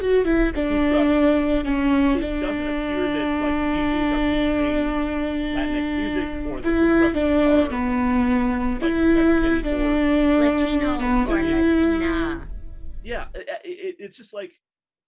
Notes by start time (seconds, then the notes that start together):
0.00 F#4
0.24 E4
0.55 D4
1.64 C#4
2.20 D4
6.63 E4
7.14 D4
7.69 B3
8.81 E4
9.63 D4
10.99 B3
11.29 E4